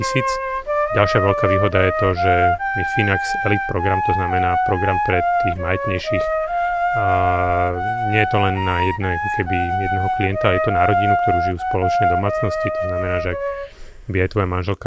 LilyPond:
\new Staff \with { instrumentName = "flute" } { \time 4/4 \tempo 4 = 140 c''4. d''8 dis''4 d''4 | dis''4 f''4 g''2~ | g''8. gis''4~ gis''16 fis''4 gis''4 | f''4 cis''4 dis''4 f''4~ |
f''2 fis''2 | ais''4 gis''4 fis''2 | dis''4 f''2 fis''8 f''8~ | f''8 dis''2~ dis''8 cis''4 | }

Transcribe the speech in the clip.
tisíc. Ďalšia veľká výhoda je to, že my Finax Elite program, to znamená program pre tých majetnejších, uh, nie je to len na jedno, ako keby jedného klienta, je to na rodinu, ktorú žijú spoločne domácnosti. To znamená, že ak by aj tvoja manželka